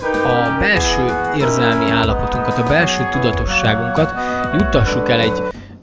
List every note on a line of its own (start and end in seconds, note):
0.00 0.69 D#3
0.00 0.32 D#4
0.00 0.70 G4
0.00 0.34 B4
0.32 0.66 C#4
0.32 0.68 A#4
0.69 1.38 E3
0.69 1.38 B3
0.69 1.39 G#4
0.69 1.05 G#4
1.07 1.39 F#4
1.38 1.74 D#3
1.38 2.07 C#4
1.38 2.08 E4
1.38 2.05 A#4
1.74 2.08 C#3
2.05 2.76 G#3
2.05 3.45 B3
2.05 2.76 D#4
2.05 2.74 B4
2.76 3.10 F#3
2.76 3.45 G#4
2.76 4.14 C#5
3.10 3.45 E3
3.45 4.13 F#3
3.45 4.12 A#3
3.45 5.51 F#4
4.12 4.82 B2
4.12 4.46 B3
4.12 4.49 D#5
4.46 4.81 A3
4.46 4.84 C#5
4.83 5.51 D3
4.83 5.16 G#3
4.83 5.51 B4
5.16 5.51 F#3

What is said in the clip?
a belső érzelmi állapotunkat, a belső tudatosságunkat juttassuk el egy